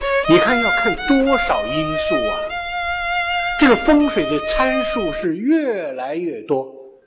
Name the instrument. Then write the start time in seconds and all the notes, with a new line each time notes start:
violin
0.01 C#5
0.24 D#5
0.46 F5
0.97 F#5
1.25 F5
1.52 D#5
2.49 F5
4.00 D#5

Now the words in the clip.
你看，要看多少因素啊？这个风水的参数是越来越多。